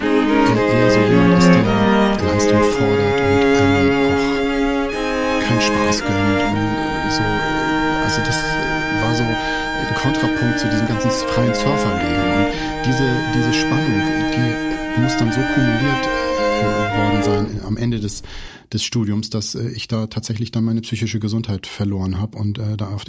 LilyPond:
<<
  \new Staff \with { instrumentName = "violin" } { \time 4/4 \tempo 4 = 110 gis'8 ais'8 c''4 cis''4 dis''4 | c''4 f''2.~ | f''4 gis''2 f''4 | g''1~ |
g''1~ | g''4 f''2 g''4~ | g''2.~ g''8 f''8 | g''2 f''2 | }
  \new Staff \with { instrumentName = "violin" } { \time 4/4 dis'4 gis'2 ais'4 | gis'1~ | gis'2 c''4 ais'4~ | ais'1~ |
ais'1 | c''2 ais'2~ | ais'1~ | ais'4 c''2 ais'8 gis'8 | }
  \new Staff \with { instrumentName = "viola" } { \time 4/4 c'8 cis'8 dis'4 cis'8 c'8 ais4 | dis'4 cis'2.~ | cis'4 dis'2 d'4 | dis'1~ |
dis'1~ | dis'2 d'4 dis'4~ | dis'1~ | dis'2. d'4 | }
  \new Staff \with { instrumentName = "cello" } { \time 4/4 gis4. g8 f4 g4 | gis4 cis2. | cis'4 c'4 gis4 ais4 | dis1~ |
dis2 dis'4 d'4 | c'8 ais8 gis4 ais4 dis4~ | dis2. dis'4 | d'4 c'8 ais8 gis4 ais4 | }
>>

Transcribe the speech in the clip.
er eher so jemand ist, der Leistung fordert und einen auch keinen Spaß gönnt und äh, so. Äh, also das äh, war so ein Kontrapunkt zu diesem ganzen freien Surferleben. Mhm. Und diese, diese Spannung, die muss dann so kumuliert worden sein am Ende des, des Studiums, dass ich da tatsächlich dann meine psychische Gesundheit verloren habe und da oft